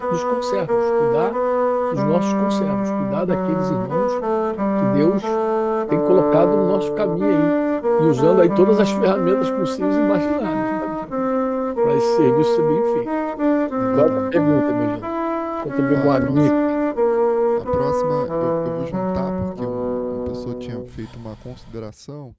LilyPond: \new Staff \with { instrumentName = "bassoon" } { \time 4/4 \tempo 4 = 92 b4 ais4 b4 g4~ | g4 fis4 b8 a8 g4 | a4 d2 d'4 | ais8 a8 g4 c'4 d'4 |
dis'4 c'4 ais2 | dis'8 d'8 c'4 d'4 e'4 | cis'4 d'4 ais4 b4 | e4 fis4 b,2 | }